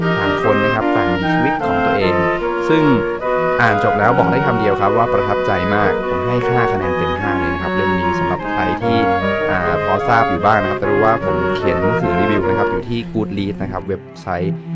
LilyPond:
<<
  \new Staff \with { instrumentName = "flute" } { \time 4/4 \tempo 4 = 150 dis''2 f''4 g''4 | f''4 dis''4 cis''2 | dis''4 f''4 fis''2 | dis''1 |
fis''4 gis''2 ais''4~ | ais''4 gis''4 f''4 dis''4~ | dis''4 f''4 dis''4 cis''4~ | cis''4 dis''4 f''8. dis''16 cis''4 | }
  \new Staff \with { instrumentName = "oboe" } { \time 4/4 ais'4 c''4 ais'2 | c''4 a'4 ais'2 | b'2 ais'2 | b'1 |
cis''4 dis''4 cis''2~ | cis''4 c''4 cis''2 | c''4 cis''4 c''4 gis'4 | ais'4 a'8 ais'8 c''4 ais'4 | }
  \new Staff \with { instrumentName = "clarinet" } { \time 4/4 g'2 f'4 dis'4 | c'4 f'2. | fis'4 gis'4 cis'4 fis'4~ | fis'2 gis'4 fis'4~ |
fis'2 f'4 fis'4 | f'4 dis'4 cis'4 ais'4 | gis'2~ gis'8 fis'8 f'4 | fis'2 f'2 | }
  \new Staff \with { instrumentName = "bassoon" } { \time 4/4 dis'8 d'8 c'4 d'4 dis'4 | a4 f4 ais2 | b4 gis4 fis2 | b2 gis8 ais8 b4 |
ais4 b4 cis'4 fis4~ | fis4 gis4 ais4 g8 dis8 | gis4 cis4 gis4 cis4 | fis4 c'8 ais8 a4 ais4 | }
>>